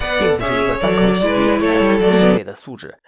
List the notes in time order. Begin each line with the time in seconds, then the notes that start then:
0.00 B3 B4 D5 F#5
0.20 A4
0.39 C#4 G#4 C#5 E5
0.80 F#3 A4 D5
1.21 G#3 E4 B4
1.59 A3 A4 C#5
1.79 G3
1.99 F#3 A3 D5
2.18 B3